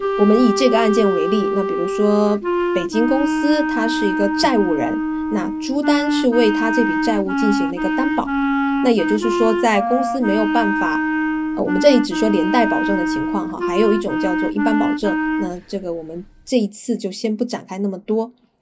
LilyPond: \new Staff \with { instrumentName = "clarinet" } { \time 4/4 \tempo 4 = 124 g'1~ | g'4 f'4 dis'2~ | dis'1 | d'4 dis'2 cis'4 |
dis'4 cis'4. dis'8 f'4 | ais4 dis'2. | d'4 dis'2. | f'4 dis'4 d'4 dis'4 | }